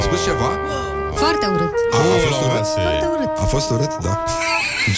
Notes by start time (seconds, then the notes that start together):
0.00 G4
1.16 G#4
1.72 A#4
2.29 D#4
4.04 E4